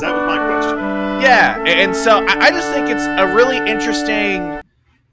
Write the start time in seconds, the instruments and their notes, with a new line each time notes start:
0.00 bassoon B3, clarinet D4, oboe F#4, flute D5
0.38 bassoon A3
0.75 bassoon G3, oboe B4, flute E5
1.53 bassoon A3, clarinet C#4, oboe A4
2.30 bassoon D3, clarinet D4, flute F#5
3.83 bassoon D4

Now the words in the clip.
That was my question. Yeah, and so I just think it's a really interesting